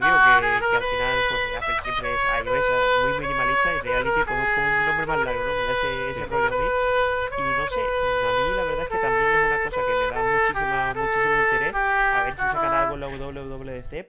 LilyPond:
\new Staff \with { instrumentName = "oboe" } { \time 4/4 \tempo 4 = 148 fis'4 gis'8 ais'8 b'2 | e''8 dis''8 cis''4 b'2 | cis''4. b'8 ais'8 gis'4.~ | gis'8 ais'8 b'2~ b'8 ais'8 |
b'2 cis''4 b'4~ | b'2 a'2 | b'4 a'4 g'4 a'4~ | a'4 g'4. fis'8 e'4 | }